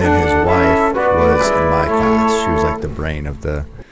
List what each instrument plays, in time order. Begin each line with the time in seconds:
0.00 double bass D4, trombone D4, flute A4, trumpet F#5
0.46 double bass C#4, trombone E4, trumpet E5
0.93 double bass B3, trombone F#4, flute B4, trumpet D5
1.17 double bass A3
1.41 double bass G#3, trombone E4
1.87 double bass A3, flute A4, trumpet C#5